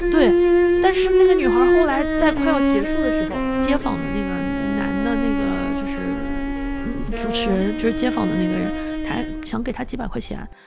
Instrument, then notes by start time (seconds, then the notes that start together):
viola
0.00 F4
0.92 F#4
1.40 F4
1.90 D#4
2.35 C#4
2.82 D#4
3.32 C4
3.81 C#4
7.11 A#3
7.58 D#4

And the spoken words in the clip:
对，但是那个女孩后来在快要结束的时候，街访的那个男的那个就是，嗯，主持人就是街访的那个人，他想给他几百块钱，